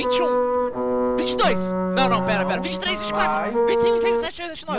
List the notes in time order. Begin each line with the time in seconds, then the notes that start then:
0.00 B3
0.72 B2
1.42 F#3
2.85 G#3
3.52 A#3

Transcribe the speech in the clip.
21! 22! Não, não, pera, Não, pera. 23, 24, mas- 25, 26, 27, 28, 29.